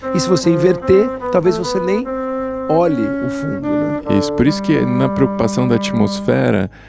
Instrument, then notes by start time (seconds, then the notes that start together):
bassoon
0.02 C4
0.42 F3
0.81 C4
1.19 B3
1.43 A3
1.62 B3
2.04 C4
2.81 C#4
3.61 D4
4.04 D3
4.44 G3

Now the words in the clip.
E se você inverter, talvez você nem olhe o fundo, né? Isso. Por isso que na preocupação da atmosfera